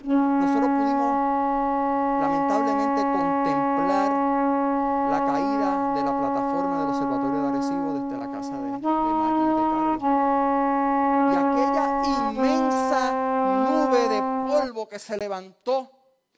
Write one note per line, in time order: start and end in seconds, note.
0.00 8.80 C#4
8.80 9.97 D#4
9.97 12.32 C#4
12.32 14.67 C4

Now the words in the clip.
nosotros pudimos lamentablemente contemplar la caída de la plataforma del Observatorio de Arecibo desde la casa de, de Maggi y de Carlos. Y aquella inmensa nube de polvo que se levantó,